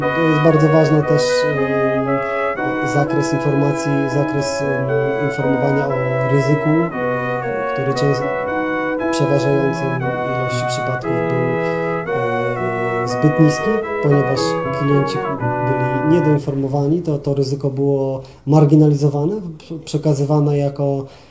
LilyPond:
<<
  \new Staff \with { instrumentName = "trumpet" } { \time 4/4 \tempo 4 = 117 dis''4 cis''4 dis''2 | e''4 fis''4 gis''2~ | gis''4. fis''2 e''8~ | e''4. dis''4 cis''4 dis''8 |
e''8 fis''4 gis''2 fis''8~ | fis''4. e''2 fis''8~ | fis''8 e''4 dis''4. e''8 dis''8 | cis''2 b'2 | }
  \new Staff \with { instrumentName = "horn" } { \time 4/4 b'4 cis''4 b'4 dis''4 | cis''4 b'2.~ | b'8 cis''2 b'4.~ | b'8 ais'4 b'4 cis''4 b'8~ |
b'2. cis''8 dis''8~ | dis''4. b'2 cis''8~ | cis''8 ais'4 b'4 ais'8 b'4~ | b'4 ais'4 fis'2 | }
  \new Staff \with { instrumentName = "trombone" } { \time 4/4 fis'2~ fis'8 b'8 gis'4~ | gis'4 fis'4 e'2~ | e'2~ e'8 dis'4 e'8~ | e'4. fis'2~ fis'8~ |
fis'4. e'2 fis'8~ | fis'4. gis'2 fis'8~ | fis'2. e'8 fis'8 | gis'8 e'8 cis'8 fis'16 e'16 d'2 | }
  \new Staff \with { instrumentName = "tuba" } { \time 4/4 b4 ais4 b4 c'4 | cis'4 dis'4 e'2 | dis'8 cis'8 b8 a4 b4 cis'8~ | cis'4. b4 ais4 b8 |
cis'8 dis'4 e'4 e4 b8~ | b8 b,4 e2 ais8~ | ais8 fis4 b4 a8 gis8 fis8 | e8 cis8 fis4 b,2 | }
>>